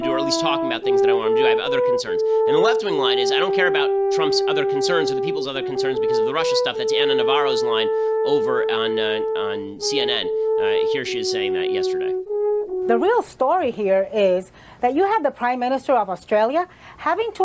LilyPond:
\new Staff \with { instrumentName = "horn" } { \time 4/4 \tempo 4 = 147 e'2 g'4 a'4 | b'4 a'2 g'4~ | g'1~ | g'4. fis'8 g'8 a'4 b'8~ |
b'8 a'2.~ a'8~ | a'1 | gis'4 a'2 fis'4~ | fis'2 gis'4 fis'4 | }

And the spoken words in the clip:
to do, or at least talking about things that I want him to do. I have other concerns. And the left wing line is I don't care about Trump's other concerns or the people's other concerns because of the Russia stuff. That's Ana Navarro's line over on uh, on CNN. Uh, here she is saying that yesterday. The real story here is that you have the Prime Minister of Australia having to